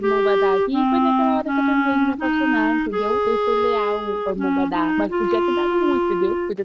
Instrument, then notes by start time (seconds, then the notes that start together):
clarinet
0.00 G4
0.70 C4
1.44 C#4
2.17 D#4
2.89 G#4
4.35 C#4
4.70 D#4
5.09 F4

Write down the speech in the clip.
irmão Badá aqui, foi naquela hora que eu terminei de me apaixonar, entendeu? Ele foi leal ao irmão Badá. Mas podia ter dado ruim, entendeu? Podia